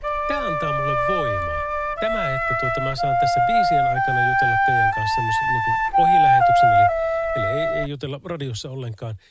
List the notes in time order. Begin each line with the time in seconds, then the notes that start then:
0.02 D5
1.96 E5
2.97 F5
3.94 G5
4.91 A5
5.92 G5
6.39 F5
6.88 E5